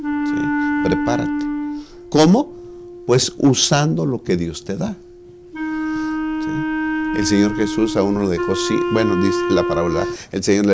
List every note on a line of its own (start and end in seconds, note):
0.00 1.85 D4
1.85 5.53 F4
5.53 8.30 D#4
8.35 10.16 F4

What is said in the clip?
¿sí? Prepárate. ¿Cómo? Pues usando lo que Dios te da. ¿sí? El Señor Jesús a uno lo dejó, sí, bueno, dice la parábola, el Señor le